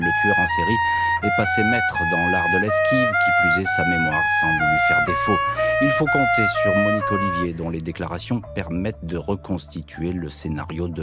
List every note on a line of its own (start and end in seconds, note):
0.00 0.48 G#5
0.48 1.21 A#5
1.22 1.43 F5
1.43 1.92 F#5
1.93 2.66 G#5
2.66 3.12 D#5
3.12 3.60 F5
3.64 4.11 F#5
4.11 4.59 G#5
4.59 5.06 F5
5.06 5.54 C#5
5.55 6.04 D#5
6.05 6.54 F5
6.54 7.00 D#5
7.00 7.48 C#5